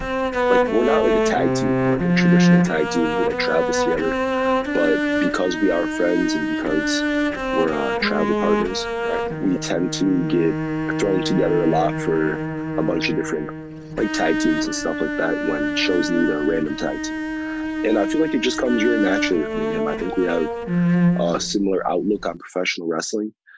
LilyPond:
\new Staff \with { instrumentName = "cello" } { \time 4/4 \tempo 4 = 90 c'8 b8 a4 c4 f4 | ais4 b4 c'4 d'4 | dis'2 d'4 c'8 ais8 | gis4 ais4 dis2~ |
dis1~ | dis4 dis'4 d'2~ | d'4 dis'2. | d'4 a4 ais4 f4 | }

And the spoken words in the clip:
like, we're not like a tag team, like a traditional tag team who like travels together. But because we are friends and because we're uh, travel partners. Right. We tend to get thrown together a lot for a bunch of different like tag teams and stuff like that when shows need a random tag team. And I feel like it just comes really naturally with me and him. I think we have a similar outlook on professional wrestling.